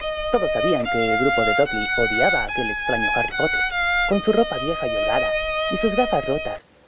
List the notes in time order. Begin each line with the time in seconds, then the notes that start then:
0.00 D#5
0.84 F5
1.65 F#5
2.48 G#5
3.31 F#5
3.71 F5
4.11 D#5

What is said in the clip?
Todos sabían que el grupo de Dudley odiaba a aquel extraño Harry Potter, con su ropa vieja y holgada, y sus gafas rotas,